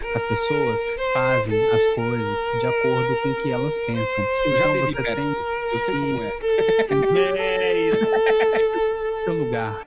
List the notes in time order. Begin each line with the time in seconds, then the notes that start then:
0.02 A#4
0.97 C5
1.50 A4
1.97 A#4
3.94 C5
4.92 A#4
6.40 A4
6.89 G4
7.37 A4